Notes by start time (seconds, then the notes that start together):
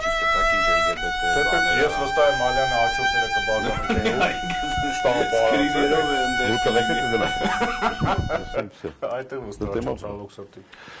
0.00 E5
0.97 F#5
1.88 G5
3.83 F#5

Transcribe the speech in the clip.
ցույց կտակ ինչ LGBT բաներ։ Ես վստահ եմ Ալյանը աչոտները կբաժանեք, շտապ սկրիներով է ընդեր կգնա։ Այդտեղ վստահ եմ ցավոք սրտի։